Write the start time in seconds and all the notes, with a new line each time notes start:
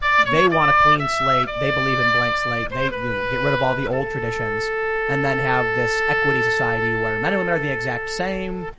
0.01 D5
0.25 C#5
0.50 D5
0.98 E5
1.46 D5
2.70 C5
2.91 B4
3.92 A4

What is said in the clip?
They want a clean slate. They believe in blank slate. They you know, get rid of all the old traditions and then have this equity society where men and women are the exact same.